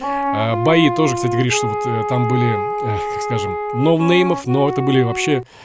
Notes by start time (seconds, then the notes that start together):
0.00 C#4
0.47 F4
1.48 G#4
3.93 C#4
4.43 F#4